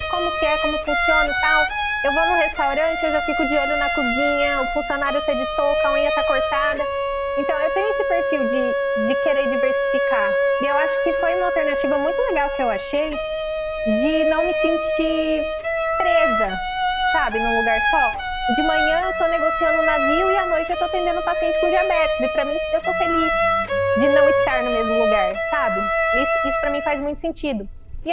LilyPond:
\new Staff \with { instrumentName = "violin" } { \time 4/4 \tempo 4 = 71 dis''4 f''8 fis''8 gis''4 f''4~ | f''2 dis''2 | cis''1~ | cis''2.~ cis''8 dis''8~ |
dis''2~ dis''8 e''4 fis''8~ | fis''8 gis''4 fis''4 e''4.~ | e''8 dis''2~ dis''8 e''4 | cis''4 dis''4 e''2 | }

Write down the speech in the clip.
como que é, como funciona e tal. Eu vou no restaurante, eu já fico de olho na cozinha, o funcionário tá de touca, a unha tá cortada. Então, eu tenho esse perfil de, de querer diversificar. E eu acho que foi uma alternativa muito legal que eu achei de não me sentir presa, sabe, num lugar só de manhã eu estou negociando o um navio e à noite eu estou atendendo um paciente com diabetes. E para mim, eu estou feliz de não estar no mesmo lugar, sabe? Isso, isso para mim faz muito sentido. E